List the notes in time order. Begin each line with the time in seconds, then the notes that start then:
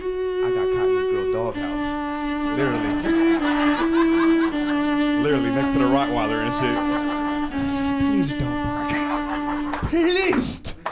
0.00 F#4
1.54 D4
3.03 E4
3.40 D4
3.79 E4
4.52 D4
5.28 C#4
6.00 D4
7.51 C#4
8.28 D4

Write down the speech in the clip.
I got caught in this girl doghouse, literally, literally next to the Rottweiler and shit. Please don't bark. Please